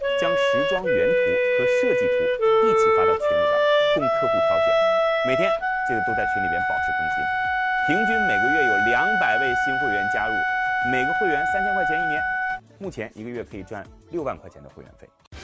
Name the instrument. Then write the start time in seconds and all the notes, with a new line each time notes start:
clarinet
0.00 C#5
0.83 B4
2.39 A4
3.19 D5
3.99 E5
5.59 F#5